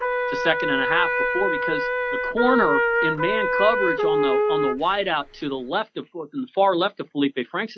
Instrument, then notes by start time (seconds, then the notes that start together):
trumpet
0.00 B4
2.36 A#4
3.18 B4
3.98 G#4